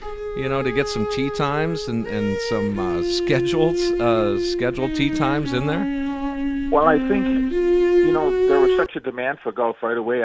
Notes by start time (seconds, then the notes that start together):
0.02 G#4
2.05 A#4
2.75 F4
4.79 D#4
5.44 C#4
6.83 C4
7.51 F4
8.18 F#4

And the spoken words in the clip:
You know, to get some tee times and and some uh, scheduled uh, scheduled tee times in there. Well, I think you know there was such a demand for golf right away.